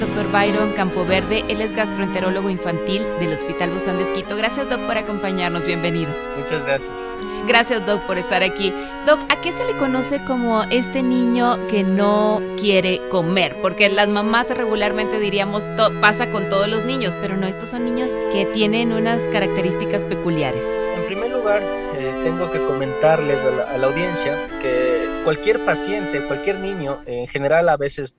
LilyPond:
<<
  \new Staff \with { instrumentName = "violin" } { \time 4/4 \tempo 4 = 71 cis''4 dis''2 c''4 | cis''4 dis''4 e''2 | fis''2. f''4 | fis''4 cis''2 dis''4~ |
dis''2 e''2~ | e''4 c''4 b'2 | c''4 d''4 e''4 fis''4 | g''4 e''4 fis''2 | }
  \new Staff \with { instrumentName = "violin" } { \time 4/4 gis'2 ais'4 gis'4~ | gis'8 g'8 gis'2. | fis'4 ais'4 gis'8 ais'8 b'4 | ais'2. b'4~ |
b'1~ | b'4 a'4 gis'2 | a'4 g'2 c''4 | b'4 a'2. | }
  \new Staff \with { instrumentName = "viola" } { \time 4/4 e'4 dis'2. | cis'4 c'4 cis'2~ | cis'1~ | cis'4 fis'2. |
gis'4 a'8 fis'8 gis'2~ | gis'4 e'2.~ | e'4 d'4 c'8 g'8 a'4 | d'4 e'4 d'2 | }
  \new Staff \with { instrumentName = "cello" } { \time 4/4 cis'4 c'4 g4 gis4 | ais4 gis4 cis'4 b4 | ais8 gis8 ais8 b8 cis'4 cis4 | fis2. b4 |
gis4 b4 e2~ | e4 a4 e2 | a4 b4 c'4 a4 | b4 cis'4 d'2 | }
>>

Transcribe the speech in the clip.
doctor Byron Campoverde. Él es gastroenterólogo infantil del Hospital Bozán de Esquito. Gracias, Doc, por acompañarnos. Bienvenido. Muchas gracias. Gracias, Doc, por estar aquí. Doc, ¿a qué se le conoce como este niño que no quiere comer? Porque las mamás regularmente diríamos pasa con todos los niños, pero no, estos son niños que tienen unas características peculiares. En primer lugar, eh, tengo que comentarles a la, a la audiencia que cualquier paciente, cualquier niño, en general a veces